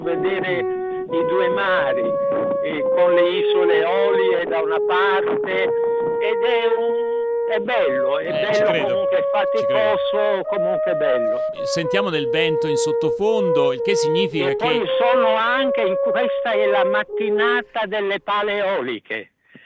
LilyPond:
\new Staff \with { instrumentName = "horn" } { \time 4/4 \tempo 4 = 109 fis'2 b'4 cis''4~ | cis''4 c''4 gis'4 ais'4 | gis'2 ais'2~ | ais'2 cis''4 dis''4 |
cis''2. dis''4~ | dis''4 cis''8 b'8 ais'2 | b'4 ais'4 gis'8 ais'8 c''4 | cis''2 c''4 gis'4 | }